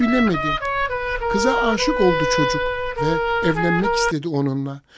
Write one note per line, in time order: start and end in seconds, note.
0.00 0.29 E5
0.33 0.60 D#5
0.60 0.89 C#5
0.89 1.18 B4
1.20 1.78 A#4
1.78 2.95 B4
2.96 3.55 A#4
3.55 3.82 G#4
3.82 4.11 A#4